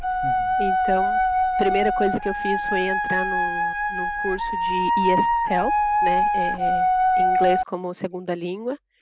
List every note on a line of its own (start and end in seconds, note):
0.00 2.18 F#5
2.18 4.36 G#5
4.37 5.46 A#5
5.46 6.56 G#5
6.56 7.63 F#5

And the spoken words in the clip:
Uhum. Então, primeira coisa que eu fiz foi entrar num, num curso de ESL, né, é, inglês como segunda língua,